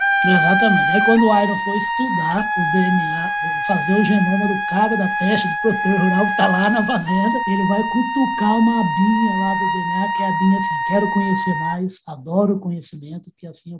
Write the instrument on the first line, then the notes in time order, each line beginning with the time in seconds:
trumpet
0.00 G5
1.17 A#5
2.36 G#5
7.05 A#5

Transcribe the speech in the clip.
Exatamente. Aí quando o Iron for estudar o DNA, fazer o genoma do cabra da peste, do produtor rural que está lá na fazenda, ele vai cutucar uma abinha lá do DNA, que é a abinha assim, quero conhecer mais, adoro o conhecimento, que assim eu